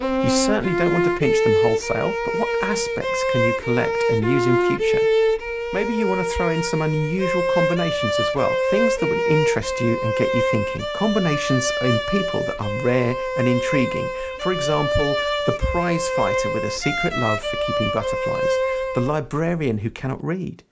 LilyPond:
\new Staff \with { instrumentName = "violin" } { \time 4/4 \tempo 4 = 100 c'4 f'4 a'4 ais'4~ | ais'4 c''4 ais'4 f'4 | a'4 ais'2. | c''4 d''4 c''4 ais'4 |
c''2 d''2~ | d''4 c''2. | d''2 c''2 | f''8 e''8 d''4 c''2 | }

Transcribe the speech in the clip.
You certainly don't want to pinch them wholesale, but what aspects can you collect and use in future? Maybe you want to throw in some unusual combinations as well, things that would interest you and get you thinking. Combinations in people that are rare and intriguing. For example, the prize fighter with a secret love for keeping butterflies, the librarian who cannot read,